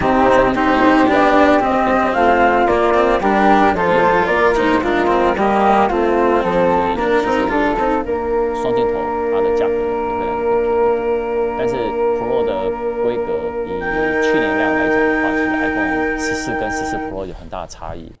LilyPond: <<
  \new Staff \with { instrumentName = "flute" } { \time 4/4 \tempo 4 = 112 g'4 c''4 d''4 dis''4 | f''4 d''4 ais'4 c''4 | d''8 c''8 ais'4 dis''4 f''4~ | f''1~ |
f''1~ | f''1~ | f''4.~ f''16 g''2~ g''16~ | g''1 | }
  \new Staff \with { instrumentName = "flute" } { \time 4/4 dis'4 g'2. | f'2 g'4 a'4 | ais'4 f'4 g'4 f'4 | a'4 ais'4 a'4 ais'4~ |
ais'1~ | ais'1~ | ais'1~ | ais'1 | }
  \new Staff \with { instrumentName = "cello" } { \time 4/4 c'4 dis'4 d'4 c'4~ | c'4 ais8 c'8 d'4 f'4~ | f'8 dis'8 d'8 c'8 ais4 c'4~ | c'4 d'8 dis'8 f'8 dis'8 d'4~ |
d'1~ | d'1~ | d'2 dis'2~ | dis'1 | }
  \new Staff \with { instrumentName = "bassoon" } { \time 4/4 c4 c'4 b4 c'4 | a4 ais4 g4 f4 | ais4 gis4 g4 a4 | f4 ais8 c'8 d'8 c'8 ais4~ |
ais1~ | ais1~ | ais2 dis2~ | dis1 | }
>>